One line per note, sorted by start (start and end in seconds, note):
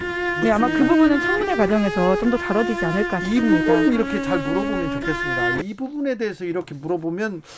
0.00 0.55 F4
0.57 1.12 D#4
1.12 1.40 F4
1.41 1.69 G4
1.70 2.24 G#4
2.24 3.36 F4
3.36 3.92 D#4
3.92 5.02 C#4
5.02 5.58 F4